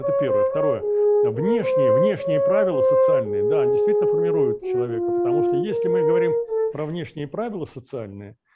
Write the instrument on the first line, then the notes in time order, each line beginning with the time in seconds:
horn
0.00 C#5
0.27 C5
0.50 C#5
0.79 G#4
1.35 A#4
1.61 C5
2.16 C#5
2.70 C5
3.23 G#4
4.62 F#4
4.87 F4
5.68 A#4
6.48 A4